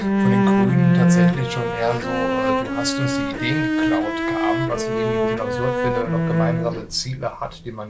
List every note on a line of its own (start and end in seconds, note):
0.00 0.67 G3
0.67 1.34 F3
1.34 2.01 A#3
2.02 2.66 C4
2.66 3.33 C#4
3.37 4.01 D#4
4.01 4.69 E4
4.73 5.37 A3
5.37 6.05 B3
6.06 6.73 E3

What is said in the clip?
von den Grünen tatsächlich schon eher so, äh, du hast uns die Ideen geklaut kam, was ich irgendwie ein bisschen absurd finde, wenn man noch gemeinsame Ziele hat, die man